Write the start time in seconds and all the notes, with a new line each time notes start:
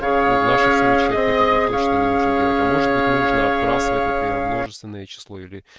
0.00 C#3 G#4 C#5 F5
0.57 C#4
1.10 C4 D#5
1.71 C#4 C#5 F5